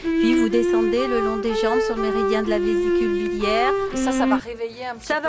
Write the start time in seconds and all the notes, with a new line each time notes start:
0.04 E4
0.50 F4
0.96 G4
1.49 A4
1.95 G4
2.44 F4
3.40 G4
3.91 C4